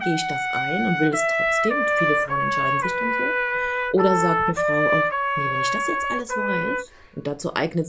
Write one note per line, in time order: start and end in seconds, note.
0.00 1.12 F#5
1.12 1.69 E5
1.69 2.26 D5
2.28 2.82 C#5
2.82 3.96 B4
3.98 4.55 A4
4.56 5.11 D5
5.11 6.25 C#5
6.29 6.86 B4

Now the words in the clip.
Gehe ich das ein und will es trotzdem? Viele Frauen entscheiden sich dann so. Oder sagt eine Frau auch, nee, wenn ich das jetzt alles weiß, und dazu eignet